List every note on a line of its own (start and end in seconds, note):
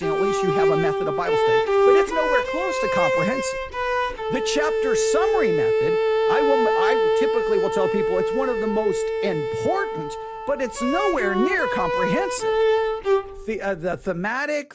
0.01 1.25 G4
1.25 1.66 A4
1.66 2.08 G4
2.10 2.45 B4
2.45 3.69 C5
3.72 4.13 B4
4.17 10.75 A4
10.75 11.16 C#5
11.19 11.58 F#4
11.58 12.39 B4
12.39 13.01 A4
13.04 13.24 G4